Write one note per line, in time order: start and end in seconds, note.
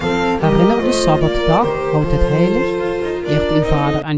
0.00 0.38 F3
0.00 0.40 C4
0.00 0.40 A4
0.00 0.38 F5
0.39 0.79 G3
0.39 0.79 G4
0.39 0.81 A#4
0.39 1.21 D#5
0.79 1.21 A3
0.79 1.60 F4
0.79 1.21 C5
1.21 1.61 A#3
1.21 2.01 A#4
1.21 1.61 D5
1.61 2.03 D#3
1.61 2.01 G4
1.61 3.23 C5
2.02 2.78 F3
2.02 3.61 F4
2.02 3.21 A4
2.78 2.98 F4
3.03 3.23 D#4
3.21 3.62 D4
3.21 3.81 A#4
3.21 3.64 D5
3.61 4.02 C4
3.61 4.01 D#4
3.61 4.02 D#5
3.84 4.02 A4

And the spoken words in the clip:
Herinner de Sabbatdag, houd het heilig. Eert uw vader en